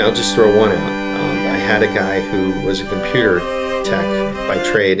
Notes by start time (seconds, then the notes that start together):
0.00 G3 D4 B4 G5
2.85 B3 G4 D5
3.35 C4 C5 D#5
3.84 G3 B4 D5
4.32 C4 C5 D#5
4.52 D4 F4 F5